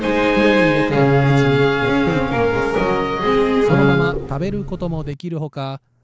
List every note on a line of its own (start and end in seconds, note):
0.00 0.94 G#3
0.00 0.91 D#4
0.00 0.92 C5
0.00 0.91 G#5
0.91 1.84 C#3
0.91 3.20 C#4
0.91 2.29 G#4
0.91 2.74 F5
1.84 2.07 C#4
2.08 2.29 C4
2.29 2.52 A#3
2.29 3.20 A#4
2.52 2.75 G#3
2.75 3.23 F#3
2.75 3.67 D#5
3.20 3.68 G#3
3.20 3.64 C4
3.20 4.11 G#4
3.64 4.13 C#3
3.64 4.10 G#3
3.64 4.12 F5